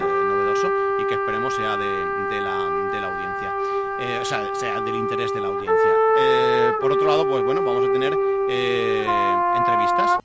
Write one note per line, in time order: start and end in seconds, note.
0.00 5.65 G4
5.66 6.79 A4
6.80 9.06 G4
9.06 10.19 F4